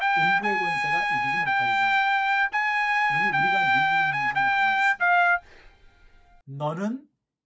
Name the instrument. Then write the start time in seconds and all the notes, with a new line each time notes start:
trumpet
0.00 G5
0.43 G#5
1.46 G5
2.52 G#5
3.32 G5
4.12 G#5
4.34 G5
4.99 F5